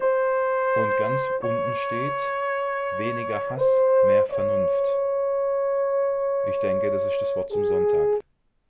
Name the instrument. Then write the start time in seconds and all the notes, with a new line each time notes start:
horn
0.00 C5
1.41 C#5
3.57 C5
4.29 C#5
7.50 G#4